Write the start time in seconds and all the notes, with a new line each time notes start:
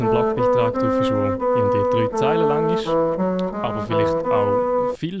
0.00 A3
0.36 B3
0.73 C4
1.38 B3
2.11 A3
2.84 E3
3.16 F#3
3.51 G#3
3.89 E3
4.22 B3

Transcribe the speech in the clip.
ein Blogbeitrag drauf ist, der irgendwie drei Zeilen lang ist, aber vielleicht auch viel,